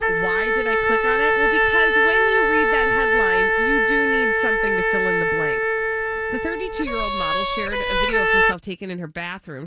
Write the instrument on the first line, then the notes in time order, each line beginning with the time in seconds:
oboe
0.00 A4
6.86 C#5
7.71 B4
8.12 A4